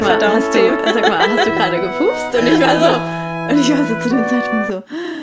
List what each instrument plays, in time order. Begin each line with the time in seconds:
0.00 tuba A3, trombone C#4, horn E4, trumpet A4
1.18 tuba G#3, trombone E4, horn B4, trumpet E5
1.47 tuba E3
1.74 tuba B3, trumpet F#5
2.07 trombone D#4
2.33 tuba E3, trombone E4, trumpet G#5
3.54 trumpet B4
4.09 tuba B3, trombone F#4, trumpet D5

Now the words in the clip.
Verdauungsthemen? Sag mal, hast du gerade gepupst? Und ich war so, und ich war so zu dem Zeitpunkt so,